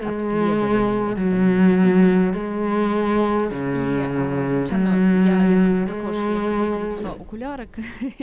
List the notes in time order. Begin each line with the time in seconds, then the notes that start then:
0.00 G#3
1.16 F#3
2.33 G#3
3.50 C#3
4.70 F#3
5.87 G#3